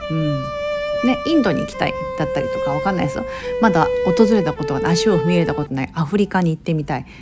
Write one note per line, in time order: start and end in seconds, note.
0.00 1.70 D5
1.72 3.42 C5
3.42 4.55 B4
4.55 5.67 A4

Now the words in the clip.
うん。ね、インドに行きたいだったりとかわかんないですよ。まだ訪れたことが足を踏み入れたことないアフリカに行ってみたい